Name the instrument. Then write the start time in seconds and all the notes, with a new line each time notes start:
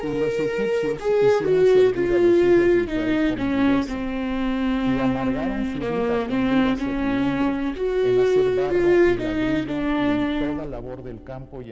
viola
0.00 A#4
0.99 G#4
1.44 F#4
1.94 F4
2.87 D#4
3.37 C#4
3.88 C4
5.81 A#3
6.29 C4
6.77 C#4
7.76 F#4
8.69 F4
9.18 D#4
9.66 D4